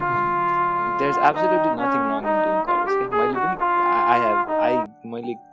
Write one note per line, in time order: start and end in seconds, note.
0.00 1.34 F4
1.35 1.78 D#4
1.78 2.22 C#4
2.23 2.67 D#4
2.67 2.86 F4
2.86 3.08 G4
3.11 3.33 G#4
3.34 3.56 F#4
3.59 4.47 F4
4.47 4.86 D#4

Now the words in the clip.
There is absolutely nothing wrong in doing covers क्या? मैले पनि आई हेभ आई मैले